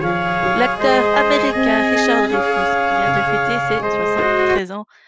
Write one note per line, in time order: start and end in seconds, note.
0.00 0.40 F3
0.00 4.18 G#4
0.00 0.76 C#5
0.00 0.76 F5
0.42 0.78 F#3
0.76 1.54 G#3
0.76 1.52 C5
0.76 1.52 D#5
1.52 2.30 C4
1.52 2.28 D#5
1.52 2.31 G#5
2.30 3.06 C#4
2.30 3.82 C#5
2.30 3.81 F5
3.06 3.80 C#3
3.80 4.56 G#3
3.80 4.58 C5
3.80 4.57 D#5
4.20 4.58 F#4